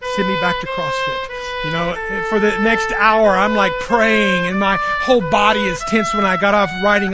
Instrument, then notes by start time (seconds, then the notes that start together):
oboe
0.01 B4
0.65 C5
1.28 B4
1.94 A4
3.23 B4
3.87 C5
4.51 D5
5.19 B4
5.79 E5
6.46 F#5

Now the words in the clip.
send me back to CrossFit. You know, for the next hour, I'm like praying and my whole body is tense when I got off riding